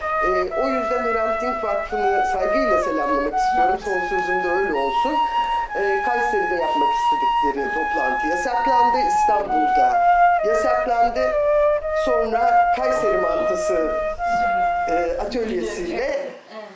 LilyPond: \new Staff \with { instrumentName = "flute" } { \time 4/4 \tempo 4 = 127 dis''4 e''2. | fis''4 dis''4 cis''4 fis''4 | gis''2 ais''2 | gis''2 ais''2 |
gis''2 ais''4 gis''4 | fis''4 f''4 dis''4 f''8 dis''8 | d''4 dis''4 f''4 dis''4~ | dis''2 f''2 | }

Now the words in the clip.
E, o yüzden Hrant Dink Vakfı'nı saygıyla selamlamak istiyorum. Son sözüm de öyle olsun. E, Kayseri'de yapmak istedikleri toplantı yasaklandı. İstanbul'da yasaklandı. Sonra Kayseri mantısı e, atölyesiyle